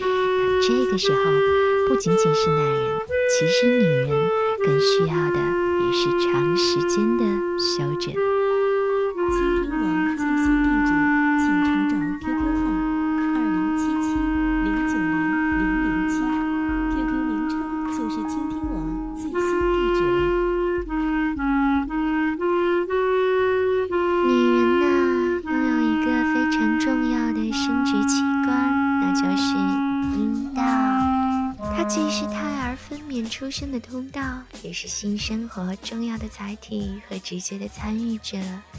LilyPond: \new Staff \with { instrumentName = "clarinet" } { \time 4/4 \tempo 4 = 59 fis'4 g'4 a'4 b'4 | a'8 g'8 f'2. | g'4 f'8 dis'8 d'2 | dis'1~ |
dis'2. f'4~ | f'8 dis'8 cis'8 dis'8 f'8 fis'4 f'8~ | f'4 dis'2 cis'4~ | cis'2 c'4 gis4 | }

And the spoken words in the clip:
那这个时候，不仅仅是男人，其实女人更需要的也是长时间的休整。倾听新地址。请查找 QQ 号 二零七七零九零零零七，QQ 名称就是倾听网最新地址了。女人呐，拥有一个非常重要的生殖器官，那就是阴道。它既是胎儿分娩出生的通道，也是性生活重要的载体和直接的参与者。